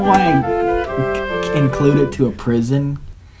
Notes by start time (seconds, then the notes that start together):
0.00 B3 D4 G4 G5
0.23 E4
0.41 A3 F4 A4 F5
0.67 B4
0.84 G3 G4 C5 E5
1.27 F3 A4 D5
1.70 G3 G4 B4
1.91 F4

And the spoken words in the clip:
why I include it to a prison.